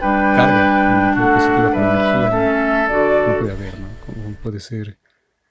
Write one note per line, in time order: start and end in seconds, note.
0.00 1.17 G3
0.00 2.30 D4
0.00 1.14 B4
0.00 1.15 G5
1.14 1.74 A3
1.14 1.71 F#4
1.14 1.74 F#5
1.72 2.30 G3
1.72 2.30 B4
1.72 2.88 E5
2.30 2.88 A3
2.30 2.88 C#4
2.30 3.47 A4
2.88 3.47 D3
2.88 3.47 F#4
2.88 3.45 D5